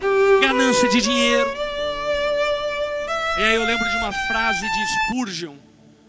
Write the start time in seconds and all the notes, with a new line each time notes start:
0.01 G4
0.49 B4
1.03 C#5
1.55 D5
3.07 E5
3.57 F5
4.10 G5
4.62 A5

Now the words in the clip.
ganância de dinheiro. E aí eu lembro de uma frase de Spurgeon,